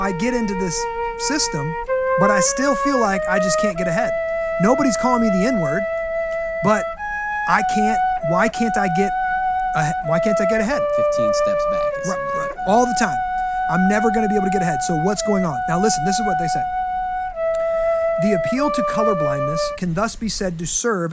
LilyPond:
\new Staff \with { instrumentName = "flute" } { \time 4/4 \tempo 4 = 97 ais'2. c''4 | cis''4 dis''4 e''2~ | e''2.~ e''16 gis''8.~ | gis''16 fis''4 e''8 fis''2~ fis''16~ |
fis''16 e''4 d''2 cis''8.~ | cis''16 fis''2.~ fis''8.~ | fis''8 e''8 fis''2. | e''2 d''2 | }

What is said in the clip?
I get into this system, but I still feel like I just can't get ahead. Nobody's calling me the N word, but I can't. Why can't I get? ahe- Why can't I get ahead? 15 steps back. It Right, seems right. like. All the time. I'm never going to be able to get ahead. So what's going on? Now listen, this is what they say. The appeal to colorblindness can thus be said to serve